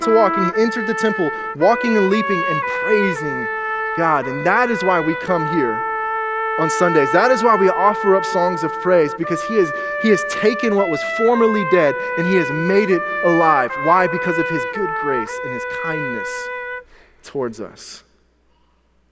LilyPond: \new Staff \with { instrumentName = "trumpet" } { \time 4/4 \tempo 4 = 114 e'4 a'2 b'4 | cis''4 b'4 a'2 | b'2 a'2~ | a'1~ |
a'4. d''2~ d''8~ | d''8 e''4 c''4 b'4.~ | b'8 d''4. c''8 b'4. | a'4 b'2. | }